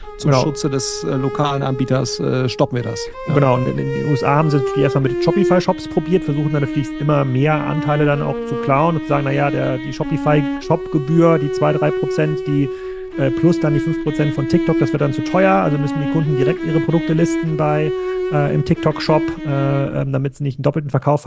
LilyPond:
\new Staff \with { instrumentName = "viola" } { \time 4/4 \tempo 4 = 96 gis'1~ | gis'8 ais'8 c''4 ais'4 g'4 | f'4 dis'2. | d'4 ais4 dis'2 |
cis'4 fis'2.~ | fis'4 e'4. dis'8 e'4 | dis'4 cis'4 fis'8 e'8 dis'8 e'8 | fis'2 e'16 dis'16 e'8 dis'4 | }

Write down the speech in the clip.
zum genau. Schutze des äh, lokalen Anbieters äh, stoppen wir das. Ja. Genau, und in, in, den USA haben sie natürlich erstmal mit Shopify-Shops probiert, versuchen dann natürlich immer mehr Anteile dann auch zu klauen und zu sagen, naja, der, die Shopify-Shop-Gebühr, die zwei drei Prozent, die äh, plus dann die 5% von TikTok, das wird dann zu teuer, also müssen die Kunden direkt ihre Produkte listen bei äh, im TikTok-Shop, äh, ähm, damit sie nicht einen doppelten Verkauf